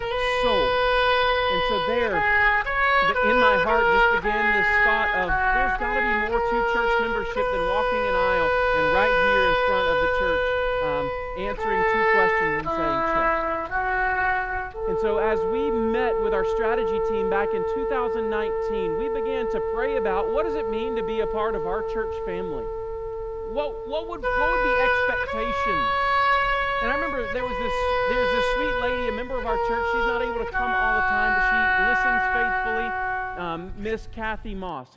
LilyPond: \new Staff \with { instrumentName = "oboe" } { \time 4/4 \tempo 4 = 57 b'2 gis'8 cis''8 b'8 ais'8 | gis'4 fis'8 gis'8 ais'4 b'4~ | b'2. a'4 | e'4 fis'4 a'2~ |
a'1~ | a'2. b'4 | cis''2 b'2 | ais'4 fis'2. | }